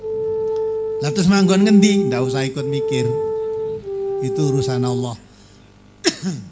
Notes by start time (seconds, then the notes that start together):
0.00 A4
1.27 G4
2.55 A4
3.82 G4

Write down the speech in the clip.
lah terus manggon ngendi? Ndak usah ikut mikir. Itu urusan Allah.